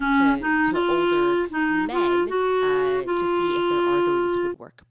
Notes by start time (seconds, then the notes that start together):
0.00 C#4
0.40 D#4
0.72 F4
1.49 D#4
1.91 F4
2.27 F#4
3.04 F4